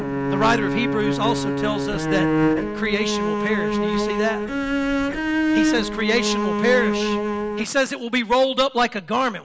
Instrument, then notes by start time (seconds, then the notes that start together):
cello
0.00 C#3
1.93 D#3
2.59 G#3
4.48 C#4
5.14 D#4
5.76 G#3